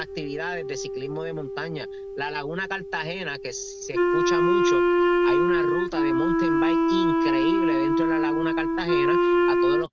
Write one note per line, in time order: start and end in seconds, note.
0.00 3.93 G4
3.93 5.90 F4
5.92 8.85 E4
8.85 9.83 F4